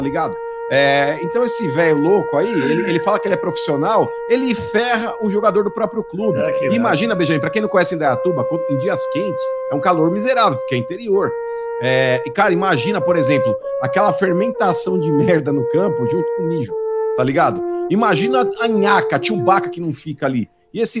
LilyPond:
\new Staff \with { instrumentName = "horn" } { \time 4/4 \tempo 4 = 97 ais'1~ | ais'1~ | ais'2 c''4 cis''4~ | cis''4 c''2.~ |
c''2 ais'2 | gis'8 ais'8 c''4 cis''4 c''8 ais'8 | a'4 ais'2 a'4 | f'4 g'4 a'4 f'4 | }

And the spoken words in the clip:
ligado? É, então, esse velho louco aí, ele, ele fala que ele é profissional, ele ferra o jogador do próprio clube. É Imagina, Benjamin, para quem não conhece Indaiatuba, em dias quentes, é um calor miserável, porque é interior. É, e, cara, imagina, por exemplo, aquela fermentação de merda no campo junto com mijo, tá ligado? Imagina a nhaca, a Chewbacca que não fica ali. E esse